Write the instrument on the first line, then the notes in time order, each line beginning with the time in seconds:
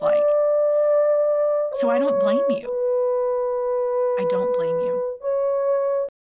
horn
0.00 D5
1.72 C#5
2.62 B4
5.21 C#5